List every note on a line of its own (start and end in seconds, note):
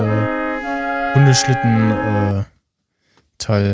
0.00 0.63 C4
0.00 0.59 D#4
0.00 2.31 G#4
0.00 0.57 D#5
0.59 1.73 C#4
0.59 1.72 C#4
0.59 1.19 F5
1.20 1.76 G5
1.72 2.30 C4
1.72 2.31 D#4
1.72 2.31 G#5